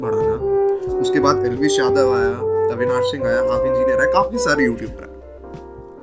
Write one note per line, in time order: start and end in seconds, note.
0.00 0.39 A4
0.39 0.78 G4
0.78 1.56 F#4
1.56 2.35 G4
2.38 2.76 A4
2.76 3.15 B4
3.18 4.32 C5
4.32 4.52 B4
4.53 4.73 A4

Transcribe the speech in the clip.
भड़ाना। उसके बाद एलविश यादव आया अविनाश सिंह आया हाफ़ इंजीनियर आया काफ़ी सारे यूट्यूबर आए।